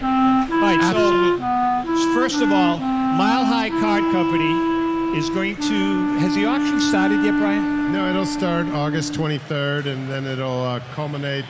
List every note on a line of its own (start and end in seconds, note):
0.01 0.47 C4
0.47 0.92 E4
0.92 1.38 F4
1.38 1.83 B3
1.83 2.30 E4
2.30 2.76 D4
2.78 3.68 C4
3.68 5.52 E4
5.57 9.25 D4